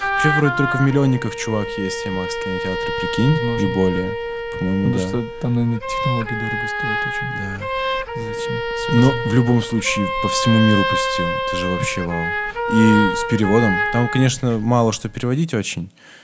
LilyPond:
\new Staff \with { instrumentName = "oboe" } { \time 4/4 \tempo 4 = 134 g'4 f'4 ais'2~ | ais'1~ | ais'1~ | ais'4 c''4 gis'2~ |
gis'4 c''4 ais'2~ | ais'2 c''2~ | c''2. gis'4 | ais'2 gis'2 | }